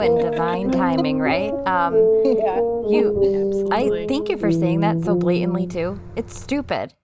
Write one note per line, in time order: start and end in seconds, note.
0.00 0.63 A#3
0.65 1.28 C4
1.28 1.90 C#4
1.90 2.53 A3
2.53 2.83 A#3
2.83 3.14 G#3
3.15 3.78 G3
3.78 4.40 G#3
4.40 5.03 E3
5.04 5.67 F3